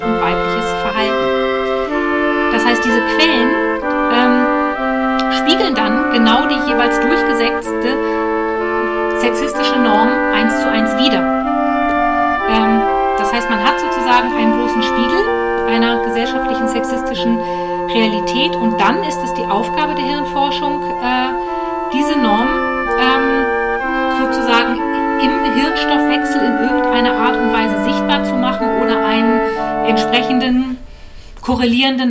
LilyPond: <<
  \new Staff \with { instrumentName = "flute" } { \time 4/4 \tempo 4 = 63 f''4 e''4 d''4 c''4 | d''4 e''4 d''2 | cis''4 d''2 e''4 | f''4 g''4 a''2 |
g''2 a''2~ | a''1 | g''2 a''4 fis''4~ | fis''4 e''2 fis''4 | }
  \new Staff \with { instrumentName = "oboe" } { \time 4/4 c''2 a'2 | g'2 fis'4 g'4 | a'2 g'2 | d''4. c''4. d''4~ |
d''4 c''2.~ | c''2. d''4~ | d''4 c''8 ais'8 a'2 | b'2 a'2 | }
  \new Staff \with { instrumentName = "clarinet" } { \time 4/4 a'4 g'4 f'4 e'4 | d'4 c'4 d'2 | e'4 f'4 d'4. c'8~ | c'8 b8 g'4 f'2~ |
f'4 e'4 f'2~ | f'1~ | f'4 e'2 d'4~ | d'2 cis'4 a4 | }
  \new Staff \with { instrumentName = "bassoon" } { \time 4/4 f4 c'4 d'4 a4 | b4 c'2 ais4 | a2 b4 c'4 | d'4 e'4 f'8 e'8 d'8 c'8 |
ais4 c'4 f2~ | f2 f'8 e'8 d'8 c'8 | ais4 c'4 cis'4 d'8 cis'8 | b8 a8 g4 a4 d4 | }
>>